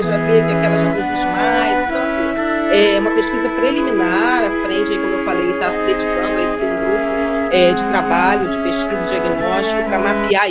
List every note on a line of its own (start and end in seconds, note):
0.00 0.95 E3
0.00 0.48 B3
0.00 0.92 G#4
0.00 0.97 E5
0.49 0.96 C#4
0.92 1.89 B3
0.92 1.87 D4
0.92 2.33 B4
0.92 1.90 F#5
1.87 2.37 C#4
1.87 5.62 E4
1.87 2.82 E5
2.36 2.84 D4
2.36 3.77 A4
2.82 4.70 E4
2.82 4.70 B4
3.77 9.39 G#4
4.70 5.63 C#4
4.70 5.62 C#5
5.62 6.58 C4
5.62 6.57 D#4
5.62 6.56 D#5
6.58 7.51 A#3
6.58 7.50 C#4
6.58 7.50 E5
7.50 8.43 G#3
7.50 8.44 C4
7.50 8.44 F#5
8.43 8.90 C#4
8.43 10.31 C#4
8.43 10.31 E5
8.91 9.38 B3
9.39 9.85 A3
9.39 9.86 A4
9.85 10.31 G#3
9.85 10.31 B4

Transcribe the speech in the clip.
e já vê que aquela já não existe mais. Então, assim, é uma pesquisa preliminar, à frente, aí, como eu falei, está se dedicando a isso, tem um grupo é, de trabalho, de pesquisa e diagnóstico para mapear